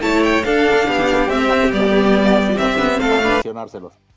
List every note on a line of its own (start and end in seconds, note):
0.00 0.43 A3
0.00 0.43 E4
0.00 0.44 C#5
0.00 0.22 A5
0.23 0.44 G5
0.44 1.29 D4
0.44 0.87 D4
0.44 0.86 A4
0.44 1.29 F5
0.86 1.28 B3
0.86 2.99 G4
1.28 1.71 C4
1.28 1.71 E5
1.71 2.57 G3
1.71 2.55 B3
1.71 2.57 D5
2.55 3.18 C4
2.55 2.78 C4
2.55 2.99 E5
2.78 2.99 B3
2.99 3.42 A3
2.99 3.21 A4
2.99 3.42 F5
3.22 3.42 D4
3.22 3.42 B4